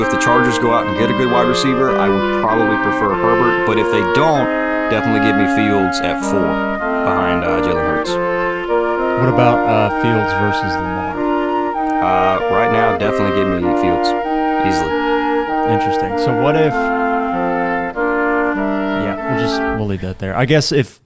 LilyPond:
<<
  \new Staff \with { instrumentName = "flute" } { \time 4/4 \tempo 4 = 97 c''2 d''2 | c''2 cis''4 dis''4 | f''2 dis''2 | d''4 c''4 d''8 dis''8 f''4 |
g''4. gis''8 ais''4 g''4 | f''4 dis''4 f''4 g''4 | gis''4 g''4 f''2~ | f''4 d''4 e''2 | }
  \new Staff \with { instrumentName = "oboe" } { \time 4/4 g'4 c''2 b'4 | g'4 a'4 ais'4 gis'4~ | gis'2 ais'4 f'4~ | f'8 g'8 a'4 ais'2~ |
ais'2.~ ais'8 dis''8 | d''4 c''4 ais'2~ | ais'2. f'4 | a'4 f'4 ais'4 a'8 g'8 | }
  \new Staff \with { instrumentName = "clarinet" } { \time 4/4 dis'2 gis'4 g'8 f'8 | dis'4 f'2 dis'4 | cis'2. c'4 | d'8 dis'8 f'2. |
dis'2 f'4 dis'8 ais'8~ | ais'8 gis'8 g'4 f'4 dis'4 | d'4 dis'4 d'4 c'4~ | c'4 d'2 cis'4 | }
  \new Staff \with { instrumentName = "bassoon" } { \time 4/4 c'8 ais8 gis8 g8 f4 g4 | c4 f4 ais4 c'4 | cis'2 g4 a4 | ais4 f4 ais8 c'8 d'4 |
dis'2 d'4 dis'4 | ais4 c'4 d'4 dis'4 | ais4 dis4 ais4 a4 | f4 ais4 g4 a4 | }
>>